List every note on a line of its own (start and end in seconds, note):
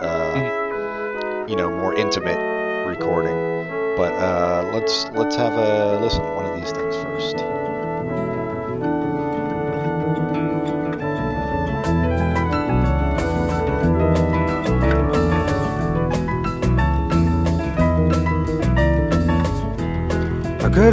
0.00 0.73 C#4
0.00 1.14 E4
0.00 1.10 G#4
0.00 0.70 E5
0.70 1.46 G#3
0.70 1.43 B4
1.12 1.49 D#4
1.12 1.49 F#4
1.46 1.82 A3
1.46 1.86 C#4
1.46 2.20 E4
1.46 2.19 C#5
1.82 2.19 G#3
1.82 2.22 B3
2.19 2.92 F#3
2.19 2.95 A3
2.19 2.93 F#4
2.19 2.92 D#5
2.92 3.68 E3
2.92 3.67 B3
2.92 3.64 G#4
2.92 5.12 E5
3.64 4.05 A3
3.64 4.03 C#4
3.64 5.84 A4
4.03 4.39 B3
4.03 4.39 D4
4.39 4.76 C#4
4.39 4.77 E4
4.78 5.14 A3
4.78 5.13 C#4
5.12 6.60 D4
5.12 5.87 D4
5.12 5.86 F#5
5.87 6.61 G#3
5.87 6.61 B4
5.87 8.80 E5
6.62 7.33 A3
6.62 7.32 C#4
6.62 13.20 A4
7.32 8.06 B3
7.32 8.05 D4
8.07 8.79 C#4
8.07 8.80 E4
8.79 9.53 D4
8.79 10.99 D4
8.79 10.99 F#5
9.53 10.26 D3
10.27 10.98 D4
10.98 12.44 C#4
10.98 11.34 E4
10.98 12.09 A5
11.34 11.70 D4
11.75 12.48 E4
12.09 12.45 G5
12.45 12.82 D4
12.45 14.66 D4
12.45 13.91 F#5
12.82 13.19 C#4
13.19 13.55 B3
13.19 14.64 B4
13.55 13.91 A3
13.92 14.65 G3
13.92 15.02 E5
14.64 15.38 A3
14.64 15.39 C#4
14.64 16.10 A4
15.02 16.12 D5
15.39 16.12 D3
15.39 16.13 F#4